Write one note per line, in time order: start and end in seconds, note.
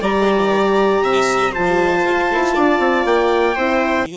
0.00 1.02 G3
0.00 1.54 G4
0.00 1.02 D5
0.00 1.54 A#5
1.02 1.53 C3
1.02 1.51 E5
1.51 3.56 F4
1.51 2.53 C5
1.51 3.06 A5
1.57 2.04 F3
2.04 2.30 F4
2.33 2.56 E4
2.55 2.78 D4
2.55 3.55 D5
2.78 3.04 C4
3.05 3.55 A#3
3.05 4.06 G5
3.55 4.06 C4
3.55 4.06 E4
3.55 4.06 C5